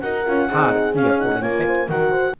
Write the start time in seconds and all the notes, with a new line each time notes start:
0.00 D#4 F#4 A#4 F#5
0.26 C#4 F4
0.48 C4 D#4 G#4
0.92 C#4 F5
1.16 D#4 F#5
1.38 A#3 F4 C#5 G#5
1.66 C5
1.88 D#3 F#4 A#4 F#5
2.10 C5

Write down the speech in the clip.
per erhållen effekt